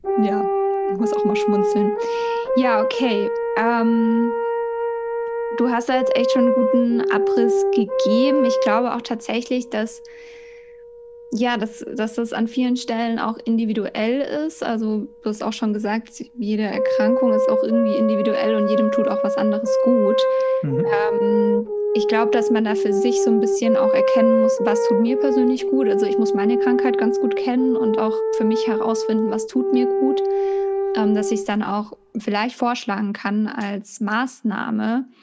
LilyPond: \new Staff \with { instrumentName = "horn" } { \time 4/4 \tempo 4 = 61 g'4 gis'4 ais'8 c''8 ais'4~ | ais'2 c''4 g'4 | c''4 ais'2.~ | ais'1~ |
ais'4 c''4 cis''2 | c''4 ais'4 gis'4 g'4 | c''4 ais'8 gis'8 g'2 | a'2 g'2 | }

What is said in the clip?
ja ich muss auch mal schmunzeln. Ja, okay. Ähm, du hast da jetzt echt schon einen guten Abriss gegeben. Ich glaube auch tatsächlich, dass ja, dass, dass das an vielen Stellen auch individuell ist. Also du hast auch schon gesagt, jede Erkrankung ist auch irgendwie individuell und jedem tut auch was anderes gut. Mhm. Ähm, ich glaube, dass man da für sich so ein bisschen auch erkennen muss, was tut mir persönlich gut. Also ich muss meine Krankheit ganz gut kennen und auch für mich herausfinden, was tut mir gut. Ähm, dass ich es dann auch vielleicht vorschlagen kann als Maßnahme.